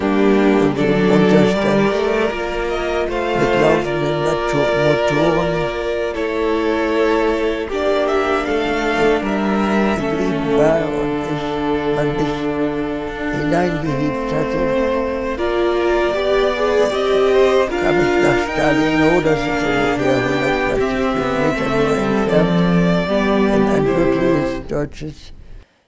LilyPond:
<<
  \new Staff \with { instrumentName = "violin" } { \time 4/4 \tempo 4 = 78 g'4 d''2~ d''8 dis''8 | f''4 d''2. | cis''2 d''8 e''8 f''4 | e''4. f''2~ f''8~ |
f''1 | d''2 dis''4 f''4 | g''4 f''4 g''4 e''4~ | e''4 d''2 c''4 | }
  \new Staff \with { instrumentName = "violin" } { \time 4/4 d'4 a'4 ais'2 | c''4 ais'2. | a'2 g'4 a'4 | ais'4 a'2.~ |
a'2 c''2 | ais'4 d''4. c''8 ais'4~ | ais'4. gis'8 g'2 | a'2 g'2 | }
  \new Staff \with { instrumentName = "viola" } { \time 4/4 ais4 d'4 g'4 f'4~ | f'1 | e'2 d'2~ | d'4 cis'4 d'2~ |
d'2 c'2 | f'4 g'8 gis'8 g'4 f'4 | dis'4 d'2 c'4~ | c'2 b4 e'4 | }
  \new Staff \with { instrumentName = "cello" } { \time 4/4 g4 fis4 g8 a8 ais4 | a4 ais2. | a2 ais4 a4 | g4 a4 d2~ |
d4 d'4 a2 | ais4 b4 c'4 d'4 | dis'4 ais4 b4 c'8 b8 | a8 g8 f4 g4 c4 | }
>>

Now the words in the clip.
unserem Unterstand mit laufenden Motoren geblieben war und ich, man mich hineingehieft hatte, kam ich nach Stalino, das ist ungefähr 120 Kilometer nur entfernt, in ein wirkliches deutsches